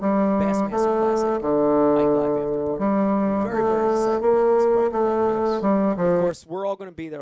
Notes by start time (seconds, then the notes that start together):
0.00 G3
0.70 A3
1.41 D3
2.78 G3
3.51 A3
4.21 A#3
4.92 A3
5.61 G3
5.96 F3